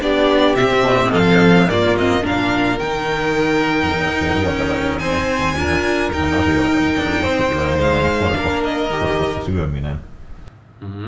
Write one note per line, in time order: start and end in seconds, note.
0.00 0.56 B3
0.00 0.56 D4
0.00 1.10 G4
0.00 0.55 D5
0.55 1.68 C4
0.55 1.12 C4
0.55 1.10 E5
1.10 1.68 F3
1.10 1.66 A4
1.10 1.69 F5
1.68 1.96 A#3
1.68 2.24 A#3
1.68 2.23 F4
1.68 1.96 D5
1.97 2.21 C4
1.97 2.25 D#5
2.21 2.78 A#2
2.21 2.77 D4
2.21 5.00 A#4
2.21 2.78 F5
2.78 3.89 D#3
2.78 5.57 D#4
2.78 4.98 G5
3.89 4.45 D#4
4.45 5.00 C#4
4.98 5.55 C4
4.98 5.56 C5
4.98 6.09 G#5
5.55 6.11 D4
5.55 6.11 F4
5.55 7.22 A#4
6.11 8.32 D#4
6.11 6.96 D#4
6.11 7.79 G5
6.97 7.23 D4
7.22 7.51 C4
7.22 8.33 C5
7.52 7.78 A#3
7.78 8.34 G#3
7.78 8.63 F5
8.32 8.89 A#3
8.32 8.88 D4
8.32 9.48 A#4
8.63 9.47 D#5
8.89 9.45 D#3
8.89 9.47 G4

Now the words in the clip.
mitkä kolme asiaa tulee ensimmäisen mieleen? Niin, jos ei ruokalajeja mietitä, niin ihan, ihan asioita, mitä ruoasta tulee mieleen, niin korpo, korpossa syöminen. Mm-hmm.